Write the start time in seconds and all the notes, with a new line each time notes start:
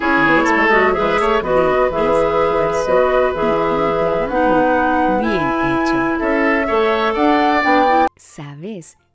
0.00 C#4 E4 G#4 C#5
0.25 B3
0.43 A3 A4
0.70 F#4 D#5
0.93 G#4 B4 E5
0.99 G#3
1.20 A3 C#5
1.42 B3 F#4 B4 D#5
1.89 E3 G#4 E5
2.84 B3 F#4 D#5
3.34 E3 G#4 E5
4.28 B3 D#4 F#5
5.19 E4 G#5
6.18 C#4 A4 E5
6.67 A3 A4 C#5
7.13 D4 D5 F#5
7.61 B3 D4 G5
7.87 E4